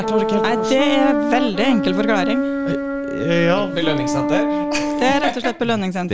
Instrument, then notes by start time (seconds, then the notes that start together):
bassoon
0.00 A3
0.75 D4
1.53 C#4
3.80 D4